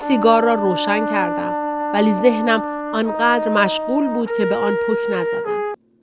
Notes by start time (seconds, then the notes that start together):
0.00 D4
3.04 D#4
4.26 A#4
5.45 G#4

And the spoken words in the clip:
سیگار را روشن کردم ولی ذهنم آنقدر مشغول بود که به آن پک نزدم.